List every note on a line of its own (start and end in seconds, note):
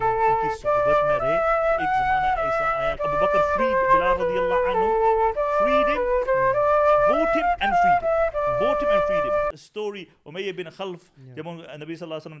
0.00 0.58 A4
0.64 1.19 D5
1.19 1.78 E5
1.78 2.36 F#5
2.36 2.95 E5
2.98 3.58 D5
3.58 4.17 C5
4.17 4.73 B4
4.73 5.33 A4
5.35 5.94 D5
5.94 6.24 B4
6.26 6.53 C5
6.53 7.12 D5
7.12 7.40 E5
7.40 7.55 F5
7.60 7.70 G5
7.70 8.00 F5
8.01 8.30 E5
8.33 9.50 D5